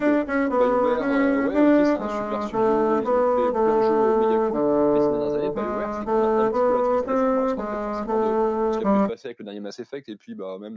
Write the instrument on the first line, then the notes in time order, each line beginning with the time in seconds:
bassoon
0.00 D4
0.27 C#4
0.49 B3
0.99 C#4
1.53 D4
1.98 G#3
2.52 A3
3.04 B3
3.52 A3
4.51 D3
5.54 G#3
6.05 A3
6.51 B3
7.06 C4
7.57 G#3
8.06 A3
8.83 G3